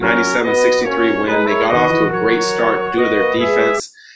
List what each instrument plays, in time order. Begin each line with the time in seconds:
0.00 tuba F#3, trombone C#4, horn F#4, trumpet A#4
0.40 tuba B3, trombone B3, trumpet D#5
0.82 tuba A#3, trombone C#4, trumpet C#5
1.25 tuba G#3, trombone D#4, horn G#4, trumpet B4
1.45 trombone E4, horn A#4, trumpet C#5
1.68 tuba D#3, trombone F#4, horn B4, trumpet D#5
1.88 tuba E3
2.08 tuba F#3, horn A#4, trumpet C#5
2.95 tuba B3, horn B4, trumpet D#5
3.16 tuba A#3
3.37 tuba G#3, trombone G#4, trumpet E5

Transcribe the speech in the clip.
97 63 win. They got off to a great start due to their defense.